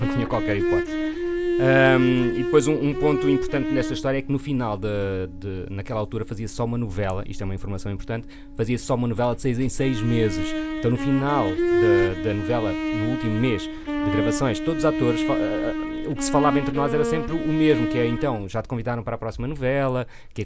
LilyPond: \new Staff \with { instrumentName = "viola" } { \time 4/4 \tempo 4 = 104 cis'8 dis'8 f'8 dis'8 f'2~ | f'4 fis'4 dis'4 cis'4~ | cis'1~ | cis'1~ |
cis'4 dis'2 cis'8 dis'8 | f'4 dis'2. | d'4 dis'2. | cis'4 ais4 dis'2 | }